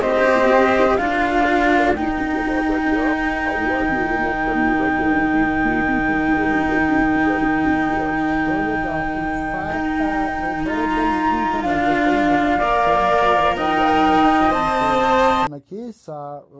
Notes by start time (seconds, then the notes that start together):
0.00 C4 G4 C5 D#5
0.96 D4 F4 A#4 F5
1.95 D#4 G5
3.89 D#3
9.72 D#4
10.66 F4 A#5
11.62 D4 F5
12.57 A#3 A#4 D5
13.55 D#4 D#5 G5
14.50 C4 C5 A5